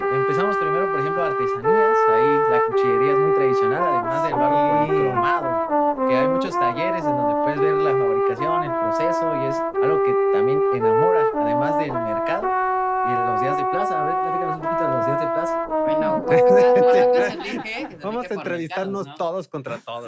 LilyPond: \new Staff \with { instrumentName = "trombone" } { \time 4/4 \tempo 4 = 111 g'2. a'4~ | a'4 g'2 f'8 e'8 | d'4 g'8 f'8 e'8 d'8 c'4 | f'8 e'8 d'4 g'4. f'8 |
e'2 g'2 | a'4 d'4 e'4 fis'4~ | fis'2. e'4~ | e'4 dis'4 b2 | }